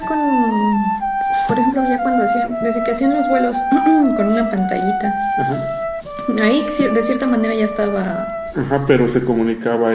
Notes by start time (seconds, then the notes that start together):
0.00 A5
0.50 A#5
0.73 A5
1.00 G5
1.47 A5
1.76 G5
1.97 F5
2.49 E5
3.00 F5
3.52 G5
4.02 E5
4.54 F#5
5.02 G5
5.51 E5
6.04 D5
8.04 E5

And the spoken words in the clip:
con, por ejemplo, ya cuando hacían, desde que hacían los vuelos con una pantallita, Ajá. ahí de cierta manera ya estaba, Ajá, pero se comunicaba